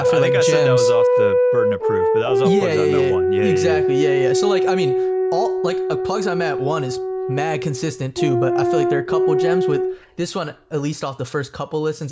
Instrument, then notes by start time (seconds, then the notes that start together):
horn
0.00 B4
1.81 A4
2.26 G4
2.70 F#4
8.16 F4
9.07 F#4